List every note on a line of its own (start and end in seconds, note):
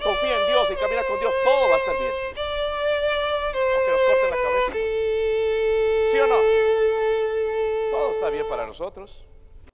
0.00 0.75 D5
0.75 2.33 C5
2.36 3.53 D5
3.53 4.31 C5
4.31 4.70 B4
4.73 8.67 A4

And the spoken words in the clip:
confía en Dios y camina con Dios, todo va a estar bien. Aunque nos corten la cabeza, hermanos. ¿Sí o no? Todo está bien para nosotros.